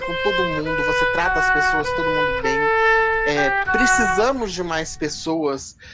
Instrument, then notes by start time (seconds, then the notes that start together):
oboe
0.00 C5
0.64 B4
1.23 F#4
1.84 B4
2.42 A4
3.35 G4
3.66 F#4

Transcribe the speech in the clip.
com todo mundo, você trata as pessoas, todo mundo bem. É, precisamos de mais pessoas.